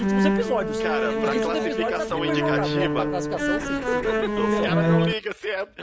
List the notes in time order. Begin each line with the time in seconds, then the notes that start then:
0.00 G3
0.41 A3
2.10 D3
3.37 D4
3.63 C#4
3.82 B3
4.03 A3
4.24 G#3
4.68 E3